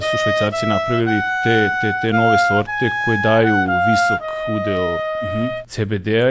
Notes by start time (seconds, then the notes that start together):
0.00 D#5
0.50 E5
1.05 F#5
2.11 F5
2.66 G#5
3.42 F#5
3.67 F5
4.19 D#5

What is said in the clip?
su Švajcarci napravili te, te, te nove sorte koje daju visok udeo CBD-a